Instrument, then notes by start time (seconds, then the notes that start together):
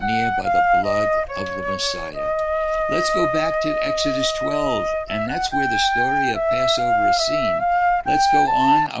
flute
0.00 F#5
0.43 F5
0.83 D#5
1.28 C#5
2.12 D#5
5.07 E5
5.27 F#5
5.50 G5
6.34 E5
6.77 F5
7.19 E5
7.59 F5
8.05 G5
8.47 A5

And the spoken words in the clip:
near by the blood of the Messiah. Let's go back to Exodus 12, and that's where the story of Passover is seen. Let's go on. I